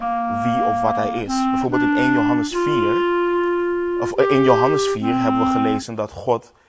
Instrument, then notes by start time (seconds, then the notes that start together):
clarinet
0.00 A#3
1.25 C4
1.69 D4
2.50 F4
4.15 G4
4.98 C4